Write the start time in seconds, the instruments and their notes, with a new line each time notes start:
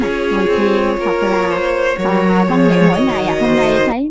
0.00 cello C#4, viola F4, violin G#4 C#5
0.47 cello C4
0.97 cello A#3, violin A#4
1.49 violin C5
1.98 cello F#3, viola A#4, violin C#5
2.47 cello F3, viola G#4
2.93 cello D#3, viola F#4, violin D#5
3.42 violin C5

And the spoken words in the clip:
nè, ngồi thiền hoặc là uh, văn nghệ mỗi ngày ạ. À. Hôm nay thấy